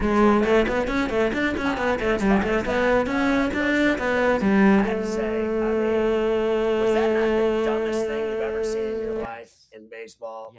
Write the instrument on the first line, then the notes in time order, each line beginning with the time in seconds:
cello
0.01 G#3
0.44 A3
0.68 B3
0.87 C#4
1.09 A3
1.33 D4
1.57 C#4
1.77 B3
1.99 A3
2.19 G3
2.42 A3
2.65 B3
3.06 C#4
3.53 D4
3.98 B3
4.40 G3
4.83 A3